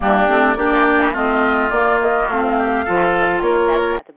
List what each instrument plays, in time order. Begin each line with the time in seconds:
0.00 bassoon G3, clarinet A#3, oboe D4, flute G4
0.27 bassoon A3, clarinet C4
0.54 bassoon A#3, clarinet D4, oboe G4, flute D5
1.12 bassoon A3, clarinet C4, oboe F4, flute D#5
1.70 bassoon A#3, clarinet A#3, flute D5
2.01 flute D#5
2.28 bassoon A3, clarinet C4, flute F5
2.58 oboe G4
2.85 bassoon F3, clarinet F4, oboe A4
3.41 bassoon A#3, oboe A#4, flute C#5